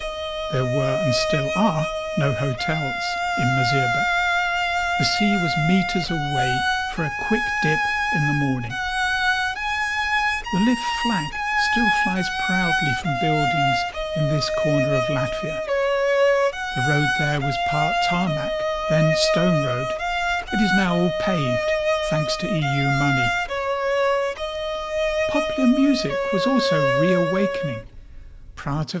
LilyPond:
\new Staff \with { instrumentName = "violin" } { \time 4/4 \tempo 4 = 69 dis''2. f''4~ | f''2. fis''4 | gis''2 fis''4 gis''4 | ais''4 gis''4 fis''4 f''4 |
dis''2 cis''4 fis''4 | f''4 dis''2 f''8 fis''8 | dis''2 f''4 cis''4 | dis''2 cis''2 | }